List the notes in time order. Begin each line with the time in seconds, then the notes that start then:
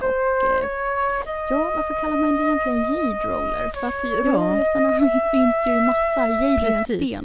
0.00 C5
0.61 C#5
1.25 D#5
3.73 C#5
4.38 D#5
4.98 E5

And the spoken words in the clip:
och eh, Ja, varför kallar man det egentligen jade roller? För att rollersarna finns ju i massa. Jade är ju en sten.